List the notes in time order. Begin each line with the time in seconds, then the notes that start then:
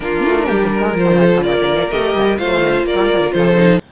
0.00 A#3 D4 F4 A#4
0.23 A3
0.46 G3 G4
0.71 A#4
0.93 F3 F4 C5
1.20 A4
1.43 A#3 A#4 D5
1.90 A3 G4 D#5
2.14 G3
2.37 A3 F4 C5 F5
2.83 A#3 A#4 D5
3.31 F3 A4 C5
3.55 D#4